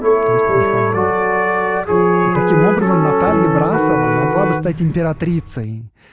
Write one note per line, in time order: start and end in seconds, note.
0.00 0.47 A3
0.00 0.92 E4
0.00 1.85 A4
0.00 0.93 C#5
0.48 0.94 G3
0.93 1.87 F#3
0.93 1.86 F#4
0.93 1.85 D5
1.85 2.79 F3
1.85 2.78 G#4
1.85 2.34 C#5
2.34 2.80 B4
2.78 3.25 F#3
2.78 3.71 C#4
2.78 4.63 A4
2.78 3.72 A4
3.26 3.70 E3
3.70 4.63 D#3
3.70 4.64 F#4
3.70 4.64 B4